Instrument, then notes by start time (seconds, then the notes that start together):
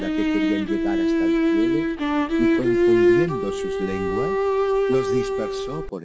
viola
0.00 D#4
0.67 E4
1.99 D4
2.29 E4
2.63 F4
3.28 G4